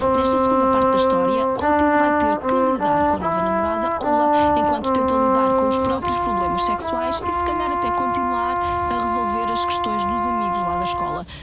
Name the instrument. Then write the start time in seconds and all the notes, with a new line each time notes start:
trombone
0.00 C4
1.60 D4
2.41 C4
2.78 D4
3.21 E4
4.01 D4
4.81 C4
6.01 F4
6.80 E4
7.21 F4